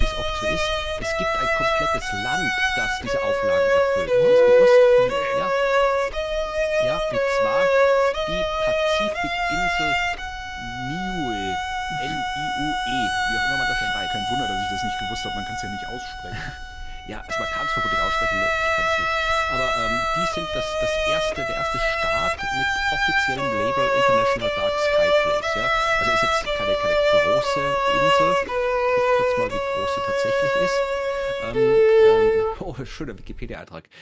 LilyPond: \new Staff \with { instrumentName = "violin" } { \time 4/4 \tempo 4 = 59 dis''4 e''4 fis''4 cis''4 | b'4 cis''4 dis''4 cis''4 | dis''4 f''4 fis''2~ | fis''1~ |
fis''4 e''2. | dis''4 e''4 g''4 cis''4 | d''4 e''4 d''4 cis''4 | b'4 cis''2 a'4 | }